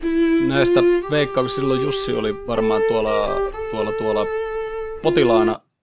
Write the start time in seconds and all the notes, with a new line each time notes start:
0.03 E4
0.53 F4
1.02 G4
2.53 A4
3.06 A#4
3.26 G4
3.53 A4
5.03 F4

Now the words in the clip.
näistä veikkauksista, silloin Jussi oli varmaan tuolla, tuolla, tuolla potilaana